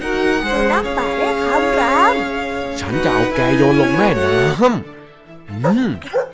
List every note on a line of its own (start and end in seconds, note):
0.00 0.41 D#4
0.00 0.39 F#4
0.00 0.43 A#4
0.00 0.83 F#5
0.39 0.83 G#3
0.39 2.87 G#4
0.39 0.82 C5
0.82 2.90 C#4
0.82 2.89 C#5
0.82 2.91 F5
2.87 3.31 D#4
2.87 3.28 F#4
2.87 3.71 B4
2.87 3.32 F#5
3.31 3.49 E4
3.31 4.12 E4
3.31 4.14 G#5
3.49 3.70 D#4
3.73 3.93 C#4
3.73 4.55 C#5
3.93 4.14 B3
4.12 4.55 A3
4.12 4.54 F#4
4.12 4.55 F#5